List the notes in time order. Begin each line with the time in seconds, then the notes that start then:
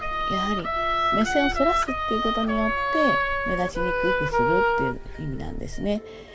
0.00 D#5
0.63 E5
1.25 F#5
1.54 E5
1.86 D#5
2.47 C#5
3.75 B4
4.31 A#4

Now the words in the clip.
やはり目線を反らすっていうことによって目立ちにくくするっていう意味なんですね。